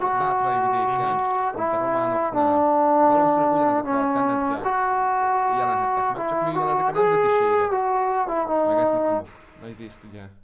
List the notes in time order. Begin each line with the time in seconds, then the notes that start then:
0.00 F#4
1.57 E4
2.33 D4
3.84 C#4
4.64 F#4
6.16 E4
6.55 F#4
6.94 G#4
7.70 F#4
8.27 E4
8.47 D#4